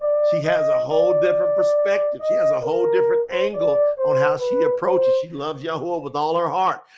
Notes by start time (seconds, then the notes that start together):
0.00 D5
0.44 D#5
0.89 D5
2.20 D#5
2.62 A#4
3.29 C5
3.53 D5
3.97 C5
4.38 B4
4.84 C5